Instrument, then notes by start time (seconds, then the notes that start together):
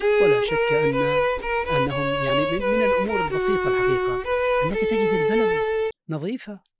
violin
0.00 G#4
0.47 A#4
0.91 B4
1.42 A#4
1.65 B4
1.89 C#5
2.59 B4
3.08 A#4
3.30 F#4
4.24 B4
4.73 A4